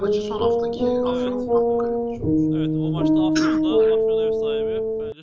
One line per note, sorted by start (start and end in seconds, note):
0.00 0.37 G#3
0.40 0.77 A#3
0.79 1.47 B3
1.47 2.20 A#3
2.23 2.96 D#3
2.99 3.70 D#4
3.70 5.12 A3